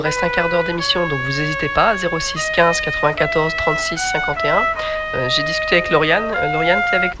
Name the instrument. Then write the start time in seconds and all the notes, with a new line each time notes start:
trumpet
0.03 B4
0.78 C#5
2.35 D#5
3.16 E5
3.95 F#5
4.35 E5
4.75 D#5
6.33 F5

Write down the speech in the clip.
reste un quart d'heure d'émission, donc vous n'hésitez pas, 06 15 94 36 51. Euh, J'ai discuté avec Lauriane. Euh, Lauriane, tu es avec